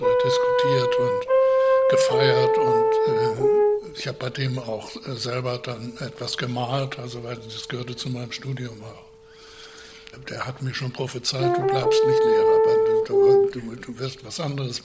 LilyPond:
\new Staff \with { instrumentName = "horn" } { \time 4/4 \tempo 4 = 142 b'2. c''4~ | c''4 a'2. | gis'4 a'2.~ | a'1~ |
a'1~ | a'1~ | a'2. f'8 g'8 | a'2. g'4 | }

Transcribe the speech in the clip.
äh, diskutiert und gefeiert und äh, ich habe bei dem auch äh, selber dann etwas gemalt, also weil das gehörte zu meinem Studium auch. Der hat mir schon prophezeit, du bleibst nicht Lehrer, du, du, du wirst was anderes